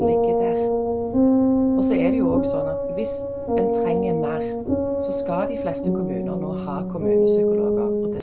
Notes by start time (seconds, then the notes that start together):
0.00 A#3
1.13 C4
2.33 C#4
3.48 A#3
4.68 C#4
5.83 F#3
7.00 G#3